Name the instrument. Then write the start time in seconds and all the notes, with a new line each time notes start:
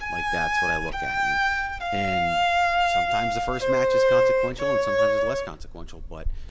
violin
0.00 G#5
0.92 G5
1.79 F5
3.60 C5
4.58 C#5